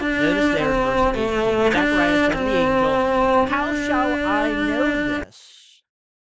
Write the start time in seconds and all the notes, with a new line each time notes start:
0.00 D4
0.59 C4
1.14 A3
1.73 D4
2.33 C4
3.48 D4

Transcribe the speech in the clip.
Notice there in verse 18, and Zechariah said to the angel, How shall I know this?